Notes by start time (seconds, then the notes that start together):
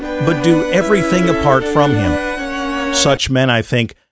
0.00 B3 D4 B4 G5
0.41 F#5
0.79 C#4 E4 E5
1.21 A4
1.59 D4 F#5
2.02 B4
2.37 A#3 C#4 C#5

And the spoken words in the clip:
but do everything apart from him. Such men, I think,